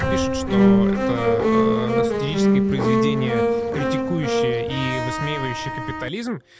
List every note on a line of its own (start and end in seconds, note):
0.00 0.47 C4
0.48 0.95 G3
0.95 1.15 C4
1.15 1.39 A#3
1.43 1.87 A3
1.87 2.09 A#3
2.09 2.32 G#3
2.32 2.79 G3
2.83 3.27 A3
3.27 3.74 A#3
3.76 4.23 C4
4.23 4.69 A#3
4.69 6.08 D#4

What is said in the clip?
пишут, что это э, стилическое произведение, критикующее и высмеивающее капитализм,